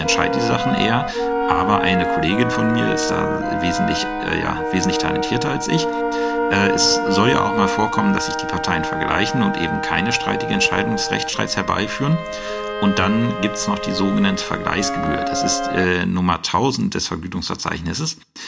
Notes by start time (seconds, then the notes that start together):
0.00 A#3 C#4 B4 F5
0.56 G#3 B3
1.12 A#3 C#4 A#4 F#5
1.72 G#4 F5
2.26 B3 D#4 F#4 D#5
2.84 A#3
3.40 G#3 B4 F5
3.96 F#5
4.25 G#5
4.53 D#3 A#4 F#5
5.67 A#3 D4 F5
7.91 D#4 G5
10.20 D#3
11.32 G#3 C5 D#5
12.44 G#4
14.73 C#4 C#5 F5
15.28 C5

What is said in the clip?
entscheide die Sachen eher, aber eine Kollegin von mir ist da wesentlich, äh, ja, wesentlich talentierter als ich. Äh, es soll ja auch mal vorkommen, dass sich die Parteien vergleichen und eben keine streitige Entscheidung des Rechtsstreits herbeiführen. Und dann gibt's noch die sogenannte Vergleichsgebühr. Das ist äh, Nummer 1000 des Vergütungsverzeichnisses.